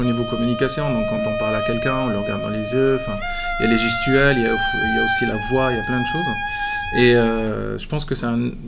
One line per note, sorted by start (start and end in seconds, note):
0.01 3.20 D#5
3.20 4.28 F5
4.29 5.33 G5
5.33 7.47 G#5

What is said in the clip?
au niveau communication. Donc, quand on parle à quelqu'un, on le regarde dans les yeux. Il y a les gestuels, il y y a aussi la voix, il y a plein de choses. Et je pense que c'est un